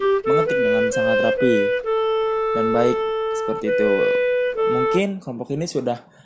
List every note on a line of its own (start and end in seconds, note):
0.00 0.21 G4
0.24 0.46 A4
0.46 0.91 B4
0.91 1.36 C5
1.36 1.82 B4
1.83 3.64 A4
3.64 4.55 B4
4.55 5.00 A4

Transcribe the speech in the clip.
mengetik dengan sangat rapi dan baik seperti itu. Mungkin kelompok ini sudah